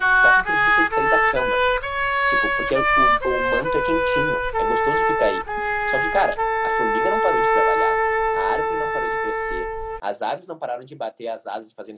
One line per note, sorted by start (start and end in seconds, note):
0.00 0.43 F#4
0.45 0.90 G#4
0.90 1.34 A4
1.34 1.80 B4
1.82 2.73 C#5
2.74 3.19 D5
3.20 3.63 C5
3.63 4.52 B4
4.52 5.43 A4
5.46 6.36 G#4
6.36 10.00 A4